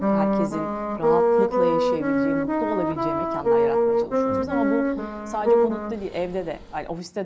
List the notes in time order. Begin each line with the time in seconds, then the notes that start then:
0.00 G3
0.49 G#3
1.01 A#3
1.49 B3
1.99 C#4
2.47 D#4
2.95 E4
3.43 A#3
4.10 C4
4.46 C#4
4.96 G#3
5.44 A#3
5.68 G#3